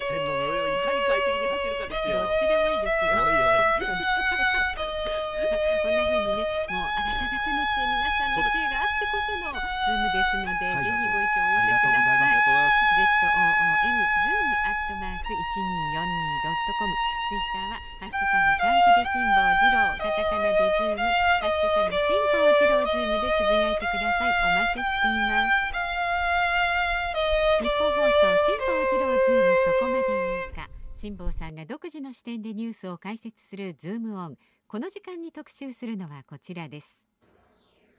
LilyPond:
\new Staff \with { instrumentName = "violin" } { \time 4/4 \tempo 4 = 63 cis''2 dis''4 e''4 | fis''4 dis''2 gis''4~ | gis''2 fis''4 gis''4~ | gis''1 |
ais''2. g''8 f''8 | g''4 dis''4 f''8 dis''8 d''4 | dis''4 f''4 g''4 f''4~ | f''8 dis''8 d''4 c''2 | }